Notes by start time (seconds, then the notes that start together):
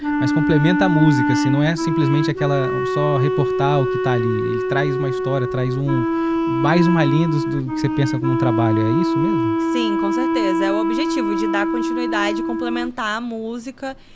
0.00 D4
1.74 E4
2.34 F#4
5.84 E4
7.64 D#4
8.20 E4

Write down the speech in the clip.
mas complementa a música, assim, não é simplesmente aquela só reportar o que está ali. Ele traz uma história, traz um mais uma linha do, do, que você pensa como um trabalho. É isso mesmo? Sim, com certeza. É o objetivo de dar continuidade, complementar a música